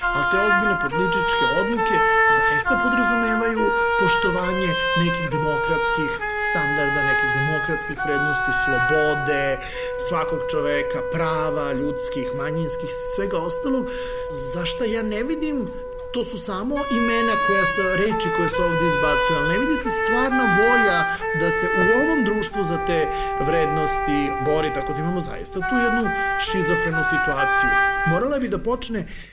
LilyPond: \new Staff \with { instrumentName = "oboe" } { \time 4/4 \tempo 4 = 68 f'4 ais'4 a'4 f'4 | ais'4 c''4 ais'4 gis'4~ | gis'4 fis'2 b'4~ | b'1~ |
b'2. cis''4~ | cis''8 a'8 b'4. a'8 g'4 | a'4. g'2~ g'8~ | g'4 fis'8 g'8 a'8 fis'8 g'4 | }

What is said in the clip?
Ali te ozbiljne političke odluke zaista podrazumevaju poštovanje nekih demokratskih standarda, nekih demokratskih demokratskih vrednosti, slobode, svakog čoveka, prava, ljudskih, manjinskih, svega ostalog, zašto ja ne vidim to su samo imena koja sa reči koje se ovde izbacuju, ali ne vidi se stvarna volja da se u ovom društvu za te vrednosti bori, tako da imamo zaista tu jednu šizofrenu situaciju. Morala bi da počne